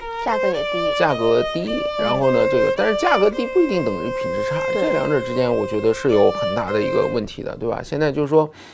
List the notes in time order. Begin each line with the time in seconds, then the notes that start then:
0.00 A#4
0.27 C5
0.54 D5
1.07 D#5
1.66 D5
2.21 C5
2.76 D5
3.33 C5
6.08 D5
6.67 C5